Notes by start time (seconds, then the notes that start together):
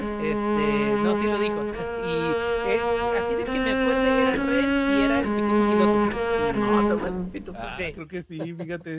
0.00 G#3
1.74 A#3
3.46 C4
4.36 C#4
5.24 G#3
6.11 A#3
6.54 G#3